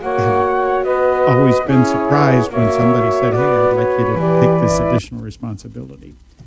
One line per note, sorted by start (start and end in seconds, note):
0.00 0.84 A#3
0.00 1.65 F#4
0.00 0.84 C#5
0.00 0.84 F#5
0.84 1.67 B3
0.84 1.65 B4
0.84 1.67 D#5
1.65 2.08 C#4
1.65 2.48 E4
1.65 2.48 G#4
1.65 2.51 C#5
2.08 2.49 B3
2.49 3.33 A#3
2.49 4.18 F#4
2.49 3.34 C#5
2.49 3.31 E5
3.31 4.15 B3
3.31 4.98 B4
3.31 3.73 D5
3.75 4.17 C#5
4.15 4.98 E3
4.15 4.59 G4
4.15 4.98 D5
4.59 4.98 E4